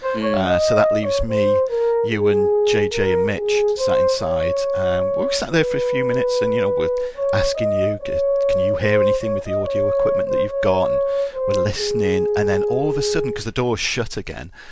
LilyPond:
\new Staff \with { instrumentName = "horn" } { \time 4/4 \tempo 4 = 143 c''8 cis''8 dis''4. cis''8 c''4 | ais'4 gis'2 ais'4 | gis'4 c''4 cis''2~ | cis''4 b'2.~ |
b'4 cis''4 dis''4 cis''4~ | cis''4 c''4 cis''8 dis''8 cis''4~ | cis''8 c''8 cis''2 c''4 | gis'1 | }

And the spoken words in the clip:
Mm. Uh, so that leaves me, you, and JJ and Mitch sat inside. Um, we sat there for a few minutes, and you know we're asking you, "C- can you hear anything with the audio equipment that you've got? And we're listening, and then all of a sudden, because the door's shut again,